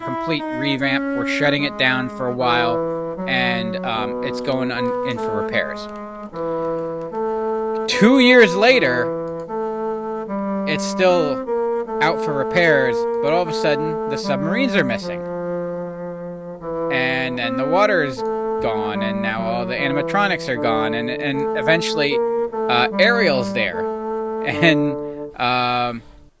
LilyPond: \new Staff \with { instrumentName = "bassoon" } { \time 4/4 \tempo 4 = 76 e'8 dis'8 cis'4 gis4 e4 | fis4 b,4 b8 a8 gis4 | e4 a4 b4 e4 | a4 g4 c'8 ais8 a4 |
ais4 a4 g4 f4~ | f4 e4 c'4 a4 | g8 fis8 e4 d4 a4 | ais8 a8 g4 a4 d4 | }